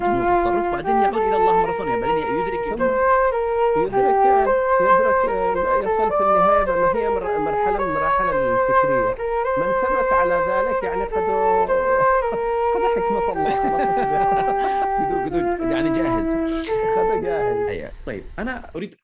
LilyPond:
\new Staff \with { instrumentName = "flute" } { \time 4/4 \tempo 4 = 108 f'4. g'8 a'4 ais'4~ | ais'4 c''4 ais'4 g'4 | c''4. ais'8 c''8 a'8 d''4 | c''8 ais'8 gis'4 cis''4 c''4~ |
c''8 ais'8 c''2~ c''8 ais'8 | a'4 c''4 ais'2 | g'2.~ g'8 f'8 | e'2 a'4 gis'4 | }